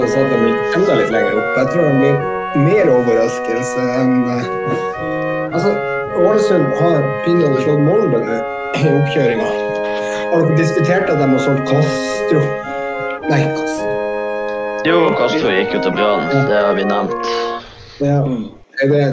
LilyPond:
<<
  \new Staff \with { instrumentName = "trumpet" } { \time 4/4 \tempo 4 = 109 dis''4. e''8 fis''8 f''8 dis''4 | cis''4 dis''2. | cis''4 dis''4 f''4 dis''4~ | dis''2. f''4 |
g''4 gis''2 dis''4 | f''4 dis''2 f''4 | g''4 gis''2 f''4 | fis''4 f''4 dis''4 cis''4 | }
  \new Staff \with { instrumentName = "horn" } { \time 4/4 b'2 cis''4. b'8 | ais'8 cis''8 b'2. | ais'4 c''4 cis''4 c''4~ | c''2. cis''4~ |
cis''4 c''2. | cis''4 c''2 cis''8 c''8 | ais'4 c''2. | ais'4 gis'8 cis''4 c''8 ais'4 | }
  \new Staff \with { instrumentName = "trombone" } { \time 4/4 gis'2 fis'2~ | fis'1~ | fis'2 gis'2~ | gis'1 |
ais'4 dis'2 gis'4~ | gis'1 | dis'2. f'8 dis'8 | cis'8 dis'8 f'16 fis'16 gis'4 fis'8 f'4 | }
  \new Staff \with { instrumentName = "tuba" } { \time 4/4 gis2 ais4 b4 | fis4 b2. | fis4 dis4 cis4 gis4~ | gis2. cis'4 |
ais4 gis2. | cis'4 c'4 gis4 cis'4 | dis'4 gis2 a4 | ais8 c'8 cis'4 gis4 ais4 | }
>>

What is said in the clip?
hadde satt dem enda litt lenger opp. Jeg tror de blir mer overraskelse enn uh, Altså, Ålesund har pinadø slått Molde nå i oppkjøringa. Har dere diskutert at de har solgt Castro? Nei, Castro. Jo, Castro gikk jo til Brann. Det har vi nevnt. Ja. Det,